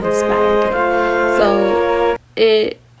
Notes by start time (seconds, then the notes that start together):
0.00 G#3 G#4 C5 D#5
0.72 A3 F4 F5
1.44 A#3 A#4 C#5